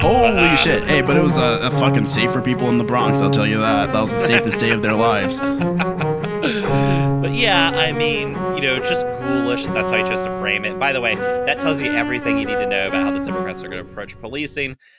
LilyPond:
\new Staff \with { instrumentName = "double bass" } { \time 4/4 \tempo 4 = 140 ais4. gis8 fis8 f8 dis4 | cis4 fis4 gis4 cis4~ | cis8 cis'8 c'8 ais4 gis4 ais8 | c'8 cis'8 f8 fis8 dis8 gis4 cis8~ |
cis4. cis'8 b8 ais8 gis8 fis8~ | fis8 b4 cis'4 fis4.~ | fis2 b4 cis'8 d'8~ | d'8 cis'8 b4 cis'4 fis4 | }